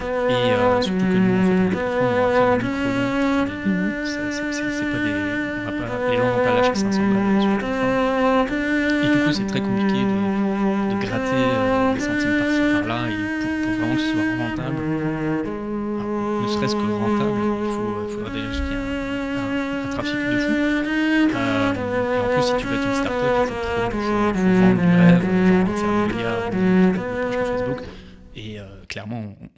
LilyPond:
\new Staff \with { instrumentName = "cello" } { \time 4/4 \tempo 4 = 69 b4 fis4 b4 cis'4 | d'2~ d'8. b4 g16~ | g8. c'4 d'4 g4~ g16~ | g8. c'4 d'4 dis'4~ dis'16~ |
dis'8. dis4 gis2~ gis16~ | gis4 cis'2 d'4 | dis'8 cis'8 b4 cis'8 b8 ais8 gis8 | fis8 f8 fis8 gis8 ais8 fis8 b4 | }